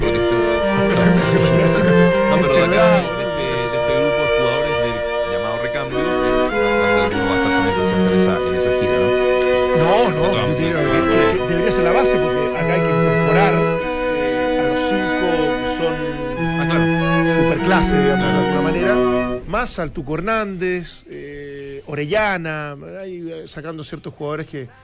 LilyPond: <<
  \new Staff \with { instrumentName = "violin" } { \time 4/4 \tempo 4 = 99 d''2 c''2~ | c''4 d''2.~ | d''4.~ d''16 dis''4 f''4 fis''16~ | fis''8. dis''2.~ dis''16~ |
dis''4.~ dis''16 e''4 dis''4~ dis''16~ | dis''8. e''2 fis''4~ fis''16~ | fis''2. gis''4~ | gis''4 fis''2 dis''4 | }
  \new Staff \with { instrumentName = "violin" } { \time 4/4 ais'2. a'8 ais'8 | c''4 ais'2.~ | ais'4.~ ais'16 fis'4 b'4 ais'16~ | ais'4.~ ais'16 b'2~ b'16~ |
b'4.~ b'16 g'8 a'8 b'4~ b'16~ | b'1~ | b'1 | cis''8 b'8 ais'8 gis'8 ais'4 fis'4 | }
  \new Staff \with { instrumentName = "viola" } { \time 4/4 f'4 g'2. | f'1~ | f'4.~ f'16 dis'4 gis'4 cis'16~ | cis'8. fis'2.~ fis'16~ |
fis'4.~ fis'16 e'4 fis'4~ fis'16~ | fis'8. gis'2 dis'4~ dis'16~ | dis'2. e'4~ | e'2 dis'8 cis'8 b4 | }
  \new Staff \with { instrumentName = "cello" } { \time 4/4 ais8 a8 g8 f8 e4 f8 g8 | a8 f8 ais2.~ | ais4.~ ais16 b4 gis4 ais16~ | ais8. fis4 b2~ b16~ |
b4.~ b16 c'4 b4~ b16~ | b8. e2 b4~ b16~ | b2. e4~ | e4 fis2 b,4 | }
>>